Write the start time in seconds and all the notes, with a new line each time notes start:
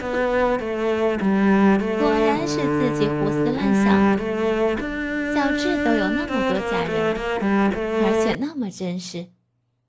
0.00 B3
0.59 A3
1.21 G3
1.80 A3
2.35 D3
3.60 G3
4.18 A3
4.80 D4
6.28 C4
6.56 A#3
6.87 A3
7.16 A#3
7.40 G3
7.74 A3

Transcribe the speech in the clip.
哼，果然是自己胡思乱想了。小智都有那么多家人了，而且那么真实。